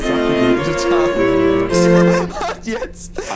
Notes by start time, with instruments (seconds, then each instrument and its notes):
0.00 cello A3, viola C4, violin F4 D#5
0.55 viola F3, cello A#3, violin C#5
1.14 cello A#2, viola G3, violin E4
1.68 cello F3, viola A3, violin F4 C5